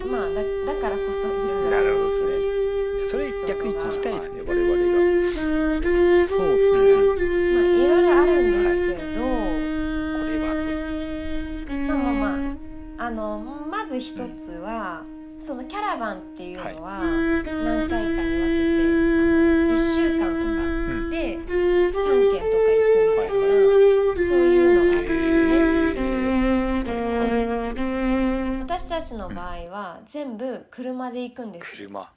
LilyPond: \new Staff \with { instrumentName = "viola" } { \time 4/4 \tempo 4 = 67 g'1~ | g'4 f'4 dis'8 f'8 g'4 | f'2 dis'2~ | dis'4 cis'4 dis'2~ |
dis'2. e'8 dis'8 | e'1 | f'8 g'8 a'4 g'4 f'4 | e'4 c'4 ais4 c'4 | }